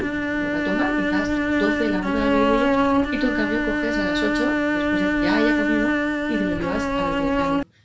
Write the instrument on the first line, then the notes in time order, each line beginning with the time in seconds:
cello
0.00 D4
2.02 C#4
3.04 D4
6.61 C#4